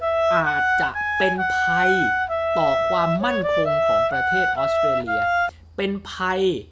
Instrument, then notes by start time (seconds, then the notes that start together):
clarinet
0.00 E5
0.44 F#5
0.93 G#5
1.37 F#5
2.28 E5
3.20 C#5
3.43 D5
3.65 E5
4.10 F#5
4.56 E5
5.06 F5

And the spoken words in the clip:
อาจจะเป็นภัยต่อความมั่นคงของประเทศออสเตรเลียเป็นภัย